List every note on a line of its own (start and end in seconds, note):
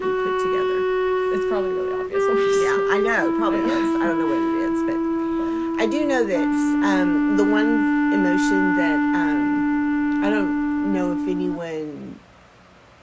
0.00 2.10 F#4
2.11 3.15 G4
3.15 6.31 E4
6.31 11.57 D4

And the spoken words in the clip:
be put together. It's probably really obvious. what we just Yeah. I know, probably I know. is. I don't know what it is, but I do know that um, the one emotion that um, I don't know if anyone.